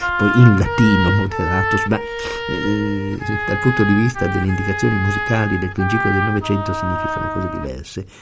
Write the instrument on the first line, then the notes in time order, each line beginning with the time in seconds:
oboe
0.00 F4
0.63 A#4
1.30 A4
1.90 A#4
3.19 G#4
4.14 G4
4.47 G#4
5.77 G4
6.40 D#4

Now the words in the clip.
poi in latino moderato, ma eh, dal punto di vista delle indicazioni musicali del principio del Novecento significano cose diverse,